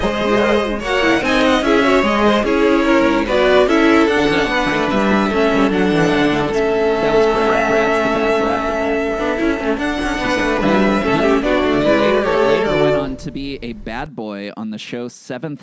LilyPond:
<<
  \new Staff \with { instrumentName = "violin" } { \time 4/4 \tempo 4 = 147 dis''2 fis''4 gis''8 fis''8 | e''4 dis''4 cis''2 | d''4 e''4 fis''2 | e''2 fis''2 |
e''1~ | e''1 | fis''2 e''2 | d''2 cis''4 d''4 | }
  \new Staff \with { instrumentName = "violin" } { \time 4/4 c''2 cis''4 dis''4 | gis'8 cis''4 c''8 gis'4 ais'4 | b'4 a'2 b'4~ | b'4 a'2.~ |
a'1~ | a'1~ | a'4 b'2 a'8 g'8 | fis'4 b'4 a'2 | }
  \new Staff \with { instrumentName = "viola" } { \time 4/4 gis'2 fis'8 e'8 dis'4 | e'8 fis'8 gis'4 e'2 | fis'4 e'4 d'2~ | d'4 cis'4 d'2 |
cis'1~ | cis'2~ cis'8 d'8 e'8 cis'8 | d'2. cis'4 | d'4 e'8 fis'8 g'4 fis'4 | }
  \new Staff \with { instrumentName = "cello" } { \time 4/4 gis2 ais4 c'4 | cis'4 gis4 cis'2 | b4 cis'4 d'8 cis'8 b8 a8 | g4 a8 g8 fis8 e8 d4 |
a1~ | a2~ a8 b8 cis'8 a8 | d'8 cis'8 b8 a8 g4 a4 | b8 a8 gis4 a4 d4 | }
>>